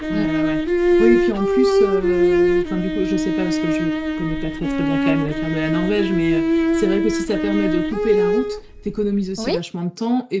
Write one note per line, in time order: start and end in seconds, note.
0.00 0.66 D#4
0.66 1.32 F4
1.35 2.01 G4
2.01 2.65 F4
2.65 4.61 D#4
4.61 5.27 C#4
5.29 5.95 D#4
5.96 7.27 E4
7.27 7.91 D#4
7.91 8.57 G#4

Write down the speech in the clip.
Ouais, mm. Oui, et puis en plus, euh, enfin du coup, je sais pas parce que je connais pas très très bien quand même la carte de la Norvège, mais euh, c'est vrai que si ça permet de couper la route, t'économises aussi vachement de temps et